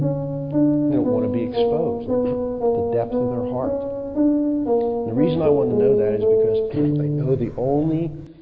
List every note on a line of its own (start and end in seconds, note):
0.00 0.52 C#4
0.52 1.03 D4
1.03 1.54 B3
1.54 2.05 A#3
2.08 2.60 B3
2.60 3.10 A#3
3.10 3.62 B3
3.63 4.14 C#4
4.15 4.65 D4
4.65 5.16 A#3
5.16 5.42 B3
5.43 5.68 A3
5.71 6.20 G#3
6.20 6.71 A3
6.73 7.25 D3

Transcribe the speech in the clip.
They don't want to be exposed. the depth of their heart. And the reason I want to know that is because I know the only